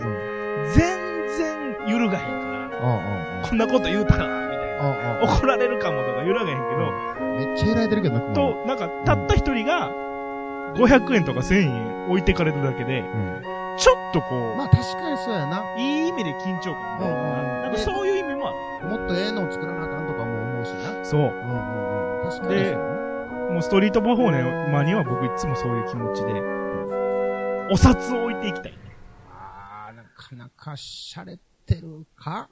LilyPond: <<
  \new Staff \with { instrumentName = "trumpet" } { \time 4/4 \tempo 4 = 67 dis''2 f''4 fis''4 | gis''8 fis''8 f''4 dis''4 cis''4 | dis''4 f''2. | gis''4 fis''2 ais''4~ |
ais''2. gis''4~ | gis''8 ais''8 fis''2.~ | fis''2. gis''4 | cis''4 d''4 e''4 fis''4 | }
  \new Staff \with { instrumentName = "horn" } { \time 4/4 c''2 cis''2 | dis''4. cis''8 c''4 ais'4 | gis'1~ | gis'4 ais'2 cis''4~ |
cis''2~ cis''8 dis''16 f''16 dis''4 | cis''4 ais'2. | b'4 cis''4 b'2 | ais'4 b'2 ais'4 | }
  \new Staff \with { instrumentName = "trombone" } { \time 4/4 gis'2. ais'4 | gis'2~ gis'8 fis'8 f'4 | dis'4 cis'2.~ | cis'2. fis'4~ |
fis'1 | f'4 cis'2. | dis'4 cis'4 dis'4 e'4 | fis'4 d'8 cis'8 b4 cis'4 | }
  \new Staff \with { instrumentName = "tuba" } { \time 4/4 gis2 cis'8 c'8 ais4 | c'4 cis'4 gis4 ais4 | c'4 cis'2. | f4 fis2.~ |
fis2. b4 | cis'4 fis2. | b4 ais4 b4 e4 | fis4 g2 fis4 | }
>>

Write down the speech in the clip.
うん全然揺るがへんから。こんなこと言うたら、みたいな。怒られるかもとか揺らがへんけど、うんめっちゃ揺られてるけどな、熊と、なんか、たった一人が、500円とか1000円置いてかれるだけで、うん。ちょっとこう、まあ確かにそうやな。いい意味で緊張感出るかな。なんかそういう意味もある。もっとええのを作らなあかんとかも思うしな。そうんうんうん。確かにそうやな。う。もうストリートパフォーマーには僕いつもそういう気持ちで、こう、お札を置いていきたいね。ああ、なかなかしゃれてるか？